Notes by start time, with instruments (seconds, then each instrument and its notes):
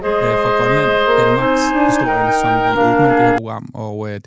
0.00 bassoon G#3, clarinet G#4, oboe C5, flute D#5
1.05 bassoon A#3
1.37 bassoon C4, clarinet D#4, flute G#5
1.72 bassoon D4
2.04 bassoon D#4, oboe A#4, flute G5
2.73 bassoon A#3, clarinet D4, flute F5
3.08 oboe G#4